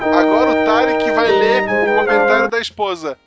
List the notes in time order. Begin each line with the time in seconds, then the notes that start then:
0.00 D#4 A#4 G5
1.26 G3 A#5
1.67 G#3 C5 G#5
1.86 B4 G5
2.04 D4 C5 F5
2.28 C4